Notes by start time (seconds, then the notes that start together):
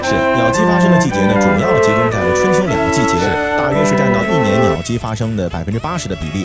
0.00 C4 E4 C5 G5
0.53 F3 F4 A5
0.80 E4
1.07 G3 D4 B4 G5
1.35 F5
1.59 A3 A4 C5 E5
2.10 B3 F#4 B4 D5
2.65 C#4 E4 A4 E5
3.17 D4 F#5
3.71 G3 B4 E5
3.96 C4
4.11 B3
4.24 A3 C4 A4
4.50 G4